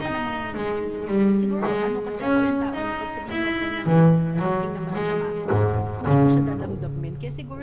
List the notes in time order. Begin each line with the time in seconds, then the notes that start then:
0.00 D#4
0.54 G#3
1.07 G3
1.65 G#3
2.20 C#4
2.73 D#4
3.31 E4
3.86 E3
4.39 F#3
4.95 G#3
5.50 G#2
6.06 C#3